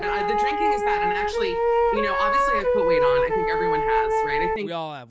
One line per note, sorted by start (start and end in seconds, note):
0.00 1.30 G#4
1.33 1.96 A#4
1.96 2.61 C#5
2.63 3.28 B4
3.28 4.56 A4